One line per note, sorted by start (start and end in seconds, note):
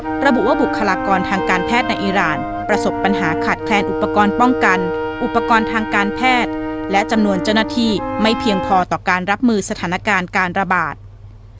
0.00 2.65 D#4
0.00 0.43 D#4
0.00 0.88 A#4
0.00 1.80 G5
0.43 0.87 D4
0.88 1.34 C4
0.88 2.64 C5
1.36 1.77 A#3
1.77 2.65 G#3
1.77 3.56 F5
2.65 3.55 A#3
2.65 3.54 D4
2.65 7.95 A#4
3.55 6.20 D#3
3.55 8.84 D#4
3.55 7.93 G5
6.21 7.09 D#4
7.10 7.97 D4
7.93 8.84 C4
7.93 8.83 C5
7.93 8.82 G#5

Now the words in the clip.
ระบุว่าบุคลากรทางการแพทย์ในอิหร่าน ประสบปัญหาขาดแคลนอุปกรณ์ป้องกันอุปกรณ์ทางการแพทย์และจำนวนเจ้าหน้าที่ไม่เพียงพอต่อการรับมือสถานการณ์การระบาด